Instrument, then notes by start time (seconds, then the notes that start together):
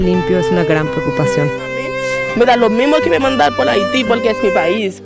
violin
0.01 A4
0.80 B4
1.58 C5
2.40 B4
3.20 D5
4.01 C5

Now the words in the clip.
limpio es una gran preocupación. Me da lo mismo que me mandar por Haití porque es mi país,